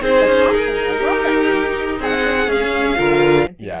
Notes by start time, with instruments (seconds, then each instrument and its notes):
0.00 cello C4, viola D#4, violin G#4 C5
0.26 cello C#4
0.51 cello D#4, violin A#4
0.97 violin G4
1.99 cello C4, violin G#4 F#5
2.47 cello C#4, viola C#4, violin F5
2.97 cello D3, viola F4, violin A#4